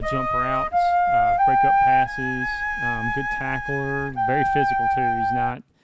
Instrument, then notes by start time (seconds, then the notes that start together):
flute
0.01 D#5
0.71 F5
1.38 G5
2.04 G#5
4.15 G5